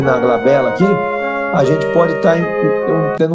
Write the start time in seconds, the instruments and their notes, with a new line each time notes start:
0.00 tuba A#3, trombone C#4, horn A#4, trumpet F#5
0.40 trombone D#4, horn C5
0.79 tuba G#3, trombone F4, horn C#5, trumpet F5
1.19 trombone C#4
1.59 tuba G3, trombone A#4, trumpet D#5
2.40 tuba G#3, trombone G#4, horn C5
2.81 trombone F#4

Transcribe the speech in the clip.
na glabela aqui, a gente pode estar tá tendo